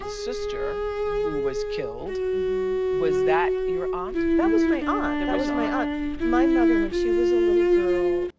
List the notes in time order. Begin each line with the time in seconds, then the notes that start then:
0.00 G#4
2.07 F#4
4.14 E4
4.81 D4
6.20 E4
6.91 F4